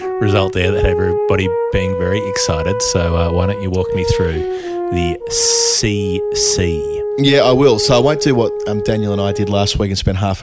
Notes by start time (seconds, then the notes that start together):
0.00 F#4
0.59 G#4
1.42 A#4
1.70 B4
3.75 A#4
4.32 F#4
4.60 F4
5.20 A#4
5.78 G#4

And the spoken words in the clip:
result there that everybody being very excited. So uh, why don't you walk me through the CC? Yeah, I will. So I won't do what um, Daniel and I did last week and spend half